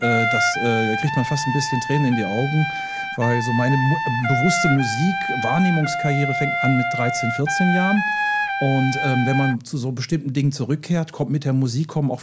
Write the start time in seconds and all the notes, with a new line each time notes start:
0.01 F5
0.53 G5
1.06 A5
2.11 G5
3.20 A5
4.23 F5
4.77 G5
5.83 F5
7.45 G5
7.96 G#5
8.48 G5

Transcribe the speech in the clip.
Äh, das äh, kriegt man fast ein bisschen Tränen in die Augen, weil so meine mu bewusste Musik-Wahrnehmungskarriere fängt an mit 13, 14 Jahren. Und ähm, wenn man zu so bestimmten Dingen zurückkehrt, kommt mit der Musik kommen auch